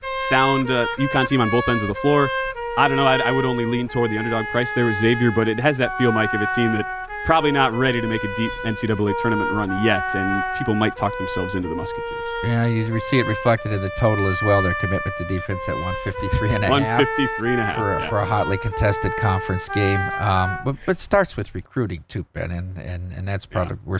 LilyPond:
\new Staff \with { instrumentName = "oboe" } { \time 4/4 \tempo 4 = 93 c''4 ais'8 c''8 cis''4 c''4 | ais'2 gis'2~ | gis'4 fis'2 gis'8 ais'8 | b'2 ais'4 fis'4~ |
fis'4 b'4 ais'2 | c''4 d''2. | c''4 b'4 a'4 g'8 a'8 | ais'4 a'4. g'4 fis'8 | }